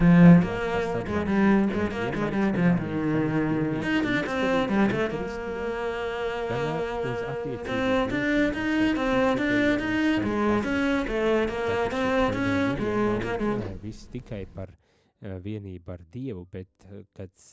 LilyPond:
\new Staff \with { instrumentName = "cello" } { \time 4/4 \tempo 4 = 141 f4 ais4. gis8 g4 | gis8 ais8 gis8 g8 f8 dis4.~ | dis4 dis'8 d'8 c'4 g8 a8 | ais1~ |
ais2 c'4 d'4 | dis'4 c'4 d'4 dis'4 | gis4 cis'4 a4 ais4 | c'4 cis'4 gis4 ais8 gis8 | }